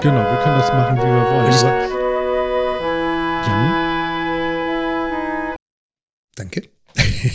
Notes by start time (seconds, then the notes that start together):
0.00 G#3 G#4 B4 F5
0.95 A#3 F#4 C#5 F#5
1.88 B3 B4 D#5
2.78 E3 E4 G#5
4.65 E4
5.10 D#4